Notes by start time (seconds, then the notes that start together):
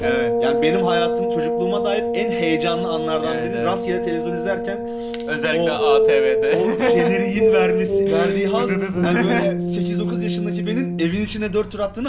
0.00 A#3
5.76 A3
6.81 A#3
7.35 A3
7.87 G3
8.95 F3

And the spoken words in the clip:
Evet. Yani benim hayatım çocukluğuma dair en heyecanlı anlardan Evet, biri. evet. Rastgele televizyon izlerken Özellikle O- ATV'de. o jeneriğin vermesi verdiği haz hani böyle 8-9 yaşındaki benim evin içine 4 tur attığını